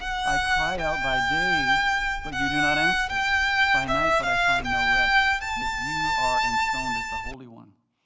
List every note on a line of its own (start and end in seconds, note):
0.00 0.77 F#5
0.78 2.32 G5
2.32 3.09 F#5
3.09 3.86 G5
3.87 4.22 E5
4.22 4.61 F5
4.64 5.40 G5
5.40 7.33 A5